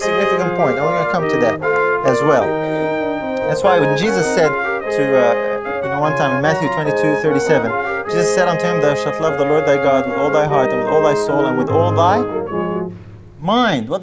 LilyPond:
<<
  \new Staff \with { instrumentName = "trumpet" } { \time 4/4 \tempo 4 = 149 dis''4 f''2 dis''4 | f''4 d''4 g''2~ | g''4 gis''4 fis''4 f''4 | dis''2 f''8 fis''8 gis''4 |
ais''4 gis''4 fis''4 f''4 | dis''2. f''4~ | f''2 dis''4 c''4 | ais'4 gis'2 cis''4 | }
  \new Staff \with { instrumentName = "horn" } { \time 4/4 c''2 d''4 ais'4 | c''4 ais'2. | c''2 ais'4 gis'8 ais'8 | c''2 cis''2~ |
cis''4 c''4 ais'4 gis'8 ais'8 | c''2. cis''4~ | cis''4. c''8 ais'4. gis'8~ | gis'8 g'8 dis'2 gis'8 fis'8 | }
  \new Staff \with { instrumentName = "trombone" } { \time 4/4 gis'4. g'8 f'4 g'4 | f'2 dis'2~ | dis'4 f'8 dis'8 cis'8 dis'8 f'8 g'8 | gis'2~ gis'8 fis'8 f'4 |
fis'8 f'8 dis'4 cis'8 dis'8 f'8 g'8 | gis'1~ | gis'4 cis'4 dis'2~ | dis'8. cis'16 c'4. ais8 gis4 | }
  \new Staff \with { instrumentName = "tuba" } { \time 4/4 gis8 g8 f8 gis8 ais4 dis4 | a4 ais4 dis4 dis'8 d'8 | c'8 ais8 gis4 ais8 c'8 cis'4 | gis2 cis'4 cis4 |
fis4 gis4 ais8 c'8 cis'4 | gis2. cis'4~ | cis'8 c'8 ais8 gis8 g4 gis4 | dis4 gis,4 gis8 fis8 f4 | }
>>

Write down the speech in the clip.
significant point, and we're going to come to that as well. That's why when Jesus said to, uh, you know, one time in Matthew 22 37, Jesus said unto him, Thou shalt love the Lord thy God with all thy heart, and with all thy soul, and with all thy mind. What